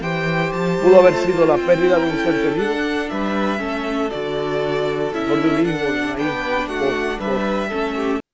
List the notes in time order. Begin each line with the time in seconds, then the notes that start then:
0.00 E3 G4 C5 G5
0.51 F3 A5
0.78 G3
1.02 A3 F4
1.27 A#3
1.55 C4 G5
1.79 E4
1.93 A#4
2.06 C#4 A4
2.56 D4 F#5
3.09 G3 B4 E5
3.57 A3 C#4 A4
4.10 D3 F#4 D5
5.12 C#4 E4 E5
5.63 D4 F#5
6.17 B3 B4 G5
6.66 A3 F#4 F#5
7.18 G3 B4 E5
7.68 A3 C#4 A4
7.96 G4